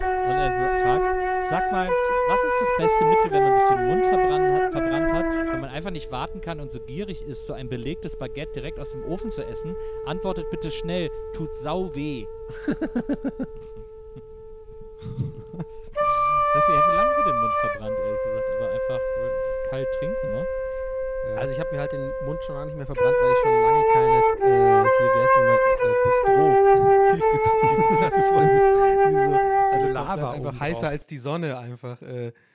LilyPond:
\new Staff \with { instrumentName = "flute" } { \time 4/4 \tempo 4 = 64 fis'2 b'4 a'8 g'8 | fis'4 e'4 a'2~ | a'1~ | a'1~ |
a'4 d''2 c''4~ | c''1~ | c''8 b'8 a'4 g'8 c''4 b'8 | g'4 a'4 g'2 | }